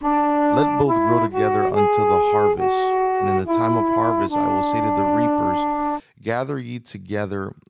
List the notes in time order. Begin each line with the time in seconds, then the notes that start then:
0.01 D4
0.85 E4
1.31 F#4
1.72 G#4
2.55 F#4
3.43 E4
4.28 D4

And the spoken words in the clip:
Let both grow together until the harvest. And in the time of harvest, I will say to the reapers, Gather ye together